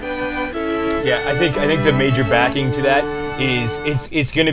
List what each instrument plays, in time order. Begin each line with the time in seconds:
0.00 cello B3, viola D4, violin B4 G5
0.52 cello C#4, viola E4, violin A4 E5
1.02 cello D4, viola D4, violin F#5
1.51 cello G3, violin B4 E5
2.06 cello A3, viola C#4, violin A4
2.55 cello D3, viola D4, violin F#5